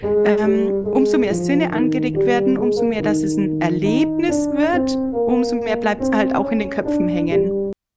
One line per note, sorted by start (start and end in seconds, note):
0.02 0.43 G#3
0.43 0.84 G3
0.84 1.27 G#3
1.29 1.70 F3
1.70 2.13 D#3
2.14 2.57 G3
2.57 2.76 G#3
2.76 2.98 A#3
2.99 3.84 D#3
3.84 4.27 D#4
4.29 4.71 D4
4.73 5.12 C4
5.12 5.98 A#3
5.99 6.40 C4
6.40 6.83 C#4
6.85 7.28 D4
7.30 7.73 G3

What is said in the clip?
ähm, umso mehr Sinne angeregt werden, umso mehr, dass es ein Erlebnis wird, umso mehr bleibt es halt auch in den Köpfen hängen.